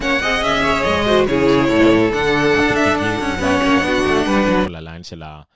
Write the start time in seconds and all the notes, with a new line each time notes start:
0.00 A#3 C#4 C#5 F#5
0.21 C4 G#4 D#5
0.41 C#4 E5
0.62 C#5
0.82 G#3 D#5
1.06 F#4 C5
1.27 C#3 E4 G#4 C#5
1.68 A2 A4
2.11 D3 D4 F#5
2.55 D4
2.75 E5
2.97 F#5
3.20 C#4
3.38 B3 C#4 C#5
3.62 A#3
3.81 B3 D4 F#4
4.07 A3
4.26 G3 B4
4.48 F#3